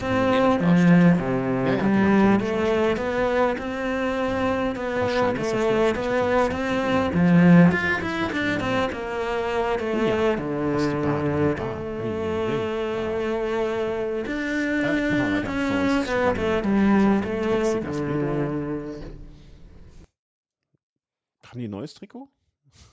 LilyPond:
\new Staff \with { instrumentName = "cello" } { \time 4/4 \tempo 4 = 101 c'4 f4 c4 g4 | a4 b4 c'2 | b4 a4 b4 c'4 | f4 f'8 e'8 d'8 c'8 ais4~ |
ais8 a4 d2 a8~ | a1 | d'2 cis'4 b8 a8 | g4 a4 d2 | }